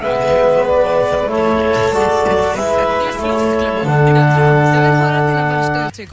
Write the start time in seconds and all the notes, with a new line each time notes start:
0.00 G#3 B3 B4 E5
0.67 D5
1.26 A3 E4 A4 C#5
1.91 G#3 F#4 D5
2.27 F#3
2.54 G#3 E4 B4 E5
3.19 A3 A4 C#5
3.83 D3 D4 F#5